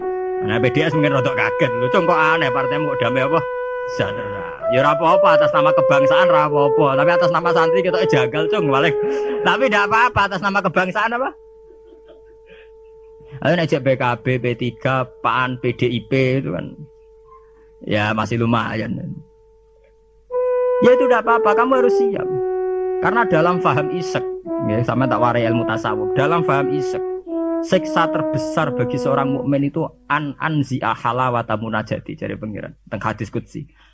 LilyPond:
\new Staff \with { instrumentName = "horn" } { \time 4/4 \tempo 4 = 65 fis'4 b'2.~ | b'4 e''8 d''8 c''4 a'8 c''8 | b'8 a'8 gis'2 a'4~ | a'1~ |
a'1~ | a'2 b'4 a'8 g'8 | fis'2~ fis'8 e'8 dis'8 e'8 | fis'4. e'8 dis'4 b4 | }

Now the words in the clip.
Nah PDS mungkin rodok kaget. Lu kok aneh partai kok damai apa? Sejahtera. Ya apa-apa atas nama kebangsaan apa-apa. Tapi atas nama santri kita jagal cung balik. Tapi tidak apa-apa atas nama kebangsaan apa? Ayo ngajak PKB, P3, PAN, PDIP itu kan ya masih lumayan. Ya itu tidak apa-apa, kamu harus siap. Karena dalam faham isek, ya sama tak warai ilmu tasawuf. Dalam faham isek, seksa terbesar bagi seorang mukmin itu an anzi halawata munajati dari pengiran tentang hadis kutsi.